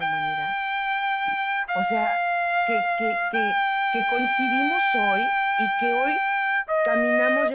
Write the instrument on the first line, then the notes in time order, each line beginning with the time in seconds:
trumpet
0.00 G5
1.68 F5
3.33 G5
6.67 D#5